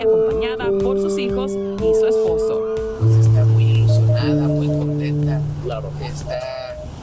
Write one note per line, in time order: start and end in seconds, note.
0.00 0.60 A3
0.62 1.78 G3
1.78 2.98 A3
3.00 4.19 A2
4.19 5.39 D3